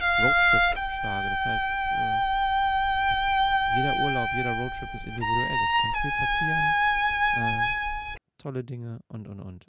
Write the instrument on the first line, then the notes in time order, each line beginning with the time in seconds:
violin
0.00 F5
0.75 G5
5.20 A#5
5.93 G#5